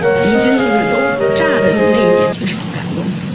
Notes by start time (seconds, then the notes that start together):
0.00 A#3 A#4 C#5 F#5
0.32 C4 D#5
0.57 C#4 G#4 F5
0.90 C#5
1.17 G3 A#4 D#5
1.76 G#3 G#4 C5